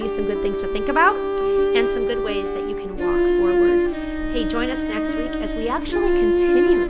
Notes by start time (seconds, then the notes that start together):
0.00 G4
2.99 F4
3.92 D#4
5.91 F4